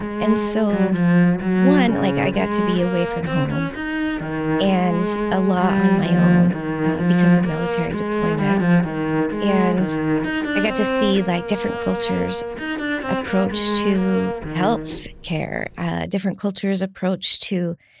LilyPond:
\new Staff \with { instrumentName = "cello" } { \time 4/4 \tempo 4 = 129 gis4. fis8 f4 fis4 | cis4 gis4 ais4 c'8 cis'8 | dis'4 dis4 gis2 | g4 f4 dis4 f4 |
ais4 gis4 g8 f8 dis4 | gis4 dis4 dis'8 d'8 c'4 | ais2. dis'8 d'8 | c'8 ais8 gis4 ais4 dis4 | }